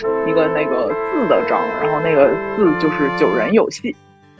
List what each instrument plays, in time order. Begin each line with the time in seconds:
0.00 tuba A3, trombone C4, horn E4, trumpet A4
0.86 trombone E4, horn A4, trumpet C5
1.31 tuba A#3
1.77 tuba A3
2.22 tuba G3
2.62 tuba F3, trombone F4, trumpet D5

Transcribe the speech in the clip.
一个那个字的章，然后那个字就是九人有戏，